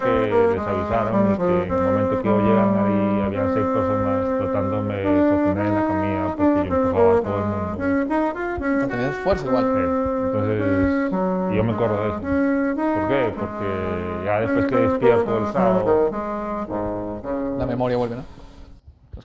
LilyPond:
\new Staff \with { instrumentName = "bassoon" } { \time 4/4 \tempo 4 = 108 c'8 ais8 gis4 g8 f8 c'4 | g2 c'2~ | c'4 d'4 dis'4. d'8 | c'8 ais8 gis4 cis'8 dis'8 f'8 cis'8 |
fis'4 c'2 cis'4 | fis4 gis4 cis'4 dis'4 | gis2 cis'8 c'8 ais8 gis8 | fis8 dis8 gis4 gis,4 cis4 | }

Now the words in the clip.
que les avisaron y que en el momento que ellos llegan ahí habían seis personas tratándome de sostener en la camilla porque yo empujaba a todo el mundo. Tenías fuerza igual. Sí, Entonces, y yo me acuerdo de eso. ¿Por qué? Porque ya después que despierto el sábado, La memoria vuelve, ¿no? Los